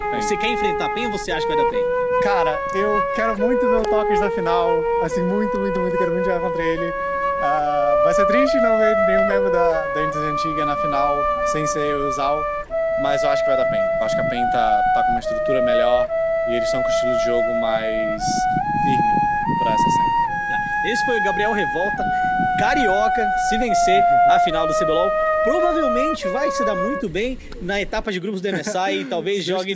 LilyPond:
\new Staff \with { instrumentName = "flute" } { \time 4/4 \tempo 4 = 71 gis'4. ais'8 b'4 cis''4 | b'8 gis'8 ais'4 b'2 | cis''4 d''4 e''4 b'8 cis''8 | d''2. e''4~ |
e''4 fis''4 dis''4 e''4~ | e''4. fis''8 gis''4 ais''4 | gis''2 fis''2 | f''4 dis''2 cis''4 | }